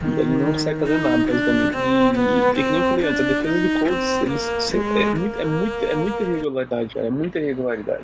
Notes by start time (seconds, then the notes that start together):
0.01 D#3
0.86 D#4
1.31 D4
1.73 C4
2.15 B3
2.55 C4
3.01 D4
3.44 D#4
3.88 C4
4.26 A#3
4.73 G#3
5.16 A#3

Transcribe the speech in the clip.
ele não consegue fazer nada, basicamente. E, e que nem eu falei antes, a defesa do Colts, eles, é, muito, é, muito, é muita irregularidade, cara, é muita irregularidade.